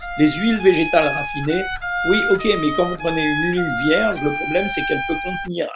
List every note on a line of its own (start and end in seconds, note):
0.00 0.58 F5
0.58 1.47 G#5
1.49 1.78 F#5
1.80 2.38 F5
2.38 2.98 D#5
2.99 3.56 G#5
3.56 4.15 F5
4.15 5.48 G5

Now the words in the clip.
Les huiles végétales raffinées, oui, ok, mais quand vous prenez une huile vierge, le problème, c'est qu'elle peut contenir